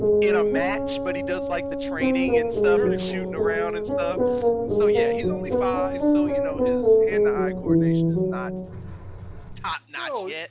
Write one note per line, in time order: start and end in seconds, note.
0.00 0.51 G#3
0.51 1.98 C#4
2.00 2.27 C4
2.27 2.54 A#3
2.55 2.81 G#3
2.82 3.36 F#3
3.37 3.87 G#3
3.87 4.14 C#4
4.17 4.41 B3
4.41 4.68 A#3
4.69 4.94 G#3
4.94 5.21 A#3
5.23 5.50 F#3
5.50 5.73 B3
5.73 6.00 C#4
6.00 6.27 D4
6.27 6.54 C#4
6.58 6.82 B3
6.82 7.09 A3
7.10 7.35 G#3
7.35 7.62 F#3
7.65 8.14 E3
8.14 8.67 F#3